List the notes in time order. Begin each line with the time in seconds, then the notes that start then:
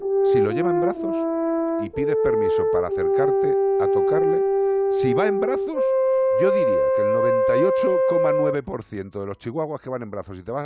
0.00 G4
0.48 F4
0.94 E4
1.93 A4
2.87 G4
5.73 C5